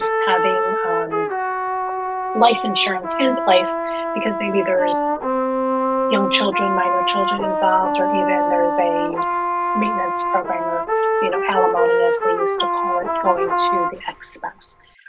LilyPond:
\new Staff \with { instrumentName = "trombone" } { \time 4/4 \tempo 4 = 138 a'2~ a'8 gis'8 fis'4~ | fis'2. e'4~ | e'2. d'4 | c'2. f'4~ |
f'4 dis'4 d'2~ | d'4 f'2. | e'4 a'4 g'8 a'8 ais'4 | a'8 g'8 f'4 e'8 f'16 g'16 f'4 | }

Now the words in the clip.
having um, life insurance in place because maybe there's young children, minor children involved, or even there's a maintenance program or you know alimony as they used to call it going to the ex-spouse